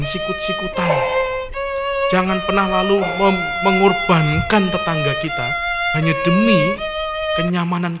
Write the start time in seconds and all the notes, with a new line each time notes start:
0.01 D#5
0.73 C5
1.53 C#5
2.26 D#5
3.01 F5
4.51 D#5
5.26 F5
6.02 C#5
6.77 D#5